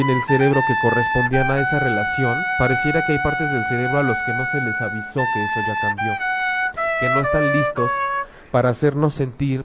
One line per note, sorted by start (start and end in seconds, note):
0.00 0.26 B5
0.27 0.39 A5
0.39 0.52 G5
0.52 1.30 A5
1.32 1.55 G5
1.55 5.17 F#5
5.17 5.95 A5
5.97 6.19 G5
6.19 6.71 F#5
6.76 7.23 E5
7.23 7.74 D5
7.76 8.28 C#5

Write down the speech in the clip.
en el cerebro que correspondían a esa relación, pareciera que hay partes del cerebro a los que no se les avisó que eso ya cambió, que no están listos para hacernos sentir,